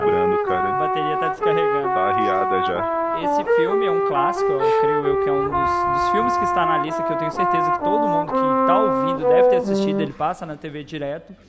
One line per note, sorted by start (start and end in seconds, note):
0.00 0.46 G#4
0.46 1.37 F#4
1.41 1.83 G#4
1.83 2.75 F#4
2.77 3.21 E4
3.21 3.44 D4
3.46 3.68 A#4
3.68 4.13 G4
4.13 4.36 F4
4.36 4.59 G4
4.59 5.03 A4
5.03 5.49 G4
5.51 6.87 F4
6.87 7.33 E4
7.36 7.80 F4
7.80 8.26 D4
8.30 9.20 C4
9.20 9.62 B3
9.62 10.08 G3